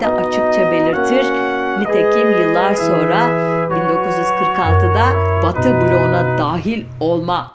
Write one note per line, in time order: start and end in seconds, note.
0.00 0.94 B3
0.00 0.92 D#4
0.00 1.85 F#4
0.00 0.92 D#5
0.92 1.85 A#3
0.92 1.84 C#4
0.92 1.84 F#5
1.85 2.77 G#3
1.85 3.69 G#4
1.85 4.62 B4
1.85 2.77 D#5
2.77 3.70 E3
2.77 3.69 E5
3.69 4.63 F#3
3.69 5.08 F#4
3.69 5.53 C#5
4.63 5.55 F#2
4.63 5.56 A#4
5.12 5.54 E4
5.53 6.49 B2
5.53 6.46 D#4
5.53 6.48 F#4
5.53 6.45 B4